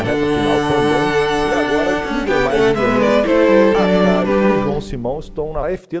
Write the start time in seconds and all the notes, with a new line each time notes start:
0.00 D3 D4 A4 F#5
1.54 D4
2.04 C#4
2.26 B3 G4 G5
2.48 A3 C#4 A4 F#5
2.74 G#3 B3 B4 E5
3.01 D5
3.24 A3 E4 A4 C5
3.48 G3
3.74 F#3 D4 D5
4.23 G3 G4 B4